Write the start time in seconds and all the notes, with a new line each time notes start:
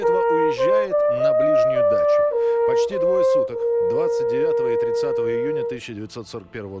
0.01 A#4
0.57 C5
0.89 D5
1.17 D#5
1.75 D5
2.31 A#4
2.90 C5
3.52 A#4